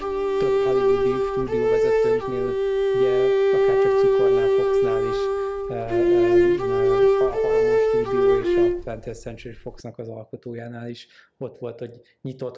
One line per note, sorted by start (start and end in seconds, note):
0.00 1.46 G4
1.47 2.20 A4
2.20 5.85 G4
5.89 6.58 F4
6.58 7.31 G4
7.33 8.05 A4
8.05 8.41 G4
8.43 8.79 F4